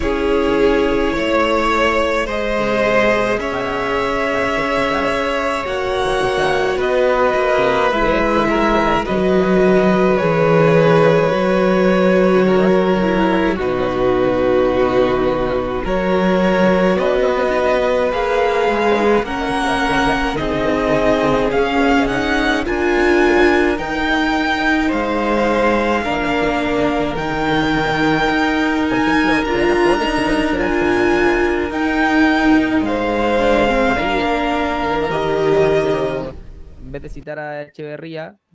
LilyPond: <<
  \new Staff \with { instrumentName = "violin" } { \time 4/4 \tempo 4 = 53 cis''2 dis''4 e''4~ | e''4 fis''4 dis''4 e''4 | dis''4 cis''2. | b'2 cis''4 dis''4 |
f''4 fis''4 dis''4 f''8 fis''8 | gis''4 g''4 f''2 | g''4. gis''8 ais''4 gis''4 | g''4 f''2 dis''4 | }
  \new Staff \with { instrumentName = "violin" } { \time 4/4 gis'4 cis''4 c''4 cis''4~ | cis''2 b'4. ais'8 | b'2. ais'4 | fis'2 ais'4 b'4~ |
b'4 ais'4 gis'2 | ais'2 c''4 ais'4~ | ais'1~ | ais'4 c''4 ais'2 | }
  \new Staff \with { instrumentName = "viola" } { \time 4/4 e'2 gis'2~ | gis'4 fis'2 e'4 | fis'4 gis'4 fis'4. e'8 | dis'2 fis'2 |
gis'4 cis'4 dis'4 cis'8 dis'8 | f'4 dis'2 d'4 | dis'2 f'8 dis'8 f'4 | dis'4. d'16 c'16 d'4 g'4 | }
  \new Staff \with { instrumentName = "cello" } { \time 4/4 cis'4 a4 gis4 cis'4~ | cis'4 ais4 b8 ais8 gis4 | fis4 e4 fis2 | b,2 fis4 b4 |
ais8 gis8 ais4 c'4 cis'4 | d'4 dis'4 gis4 ais4 | dis4 dis'4 d'2 | dis'4 gis4 ais4 dis4 | }
>>